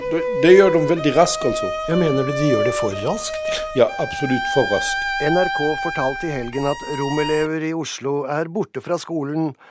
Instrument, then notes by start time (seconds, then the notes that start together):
violin
0.00 B4
0.96 D#5
1.92 D5
2.91 D#5
3.87 G5
6.52 A#5